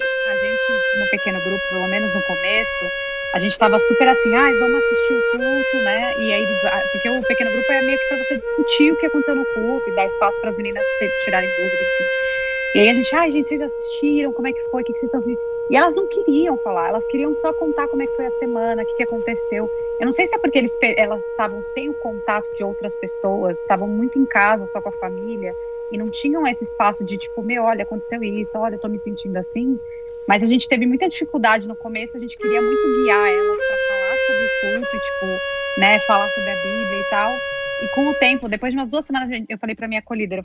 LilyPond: \new Staff \with { instrumentName = "clarinet" } { \time 4/4 \tempo 4 = 50 c''4 cis''2 ais'4~ | ais'8 c''8 cis''4 c''4 ais'4~ | ais'4 c''2 ais'4~ | ais'1~ |
ais'1~ | ais'1~ | ais'2. gis'4 | c''4 cis''2. | }